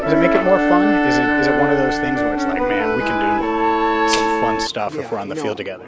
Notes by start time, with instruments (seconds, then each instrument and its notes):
0.00 bassoon C#4, clarinet E4, oboe A4, flute E5
0.42 bassoon D4, clarinet D4, flute F#5
1.26 bassoon D3
2.13 bassoon D4
2.35 bassoon C#4
2.56 bassoon B3, oboe B4
2.77 bassoon A3
2.97 bassoon G#3, clarinet E4, flute G#5
3.40 bassoon A3, oboe C#5, flute A5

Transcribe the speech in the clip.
Does it make it more fun? Is it is it one of those things where it's like, man, we can do some fun stuff if we're on the You know, field together?